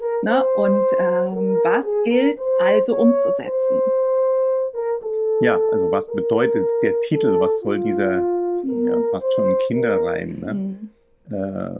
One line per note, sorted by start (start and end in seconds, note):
0.00 0.26 A#4
0.26 1.31 C5
1.32 1.83 A#4
1.83 2.09 G#4
2.10 2.36 A#4
2.37 2.88 C5
2.88 3.41 C#5
3.44 4.74 C5
4.74 5.00 A#4
5.01 6.07 A4
6.08 7.11 A#4
7.11 7.61 A4
7.61 8.67 F4
8.68 9.20 A#4
9.20 9.72 C5
9.72 10.25 A#4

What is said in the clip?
Ne? Und ähm, was gilt also umzusetzen? Ja, also was bedeutet der Titel? Was soll dieser mhm. ja, fast schon Kinderreim? Ne? Mhm. Äh,